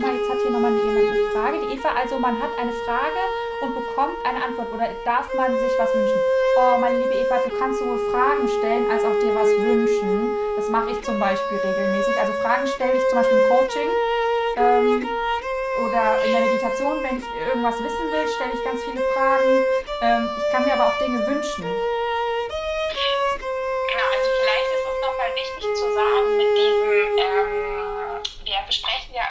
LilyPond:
\new Staff \with { instrumentName = "violin" } { \time 4/4 \tempo 4 = 68 gis'2 ais'2~ | ais'2 c''2~ | c''8 gis'2.~ gis'8~ | gis'8 cis''2 c''4 ais'8~ |
ais'8 gis'8 ais'8 c''2 ais'8~ | ais'4. c''4 d''4.~ | d''8 ais'4 dis''8 cis''8 c''4.~ | c''4 gis'2. | }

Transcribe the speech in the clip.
mal, jetzt hat hier nochmal jemand eine Frage. Die Eva, also man hat eine Frage und bekommt eine Antwort oder darf man sich was wünschen? Oh, meine liebe Eva, du kannst sowohl Fragen stellen als auch dir was wünschen. Das mache ich zum Beispiel regelmäßig. Also Fragen stelle ich zum Beispiel im Coaching ähm, oder in der Meditation. Wenn ich irgendwas wissen will, stelle ich ganz viele Fragen. Ähm, ich kann mir aber auch Dinge wünschen. Genau, also vielleicht ist es nochmal wichtig zu sagen mit diesem, ähm, wir besprechen ja